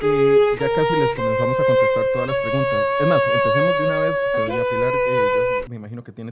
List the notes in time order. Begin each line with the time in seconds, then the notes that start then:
0.00 G#4
0.59 A#4
1.17 C5
2.27 C#5
4.49 B4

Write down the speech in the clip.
Eh, ya casi les comenzamos a contestar todas las preguntas. Es más, empecemos de una vez porque doña Pilar, eh, yo me imagino que tiene